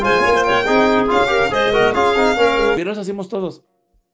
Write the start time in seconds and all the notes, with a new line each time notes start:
0.00 G#3 F4 C5 G#5
0.22 A#3 C#5
0.35 C5
0.42 C#5 G5
0.64 C4 D#4 G#4
1.07 C#4 F4 F5
1.27 G4 A#4
1.50 G#3 G#4 C5 D#5
1.72 F#4 A#4
1.92 C#4 F4 G#4 F5
2.15 C4 D#4
2.36 A#3 C#4 A#4
2.57 G#3